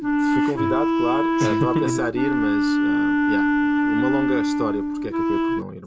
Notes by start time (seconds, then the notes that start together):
0.00 D4
0.54 E4
2.13 D4
5.09 E4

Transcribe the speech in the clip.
fui convidado, claro. Ah, Estava a pensar ir, mas. ah, yeah, uma longa história porque é que acabei por não ir.